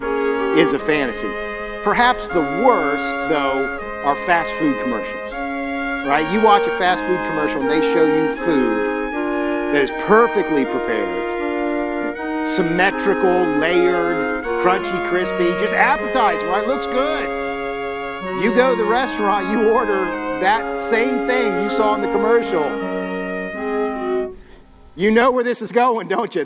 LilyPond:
<<
  \new Staff \with { instrumentName = "trumpet" } { \time 4/4 \tempo 4 = 79 cis''4 dis''2 f''4~ | f''4 dis''2 f''4 | g''4 gis''4 g''4 gis''4~ | gis''4 g''4 f''2 |
fis''4 gis''4 f''4 fis''8 f''8 | dis''2 f''2 | ais''4 gis''4. fis''8 f''4~ | f''2 dis''2 | }
  \new Staff \with { instrumentName = "viola" } { \time 4/4 gis'8 g'8 c''2 cis''4~ | cis''4 c''2 cis''4~ | cis''4 c''4 ais'4 gis'4 | ais'1~ |
ais'4 gis'2 cis''4~ | cis''4 c''4 cis''2~ | cis''2 c''4 gis'4~ | gis'4 ais'2 gis'8 fis'8 | }
  \new Staff \with { instrumentName = "clarinet" } { \time 4/4 cis'4 gis'2.~ | gis'1 | ais'4 dis'4 cis'4 dis'4 | f'4 dis'4 f'2 |
dis'2 cis'8 dis'8 f'4 | ais'4 gis'2. | fis'8 f'8 dis'8 cis'8 dis'4 cis'4~ | cis'2. c'4 | }
  \new Staff \with { instrumentName = "bassoon" } { \time 4/4 ais4 gis2 cis'4~ | cis'4 gis2 cis'4 | ais4 gis4 ais4 c'4 | d'4 dis'2 d'4 |
dis'4 c'4 cis'8 c'8 ais8 gis8 | fis4 gis4 cis2 | fis4 gis2 cis4 | cis'8 c'8 ais8 gis8 fis4 gis4 | }
>>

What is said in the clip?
is a fantasy. Perhaps the worst, though, are fast food commercials, right? You watch a fast food commercial and they show you food that is perfectly prepared, you know, symmetrical, layered, crunchy, crispy, just appetizing, right? Looks good. You go to the restaurant, you order that same thing you saw in the commercial. You know where this is going, don't you?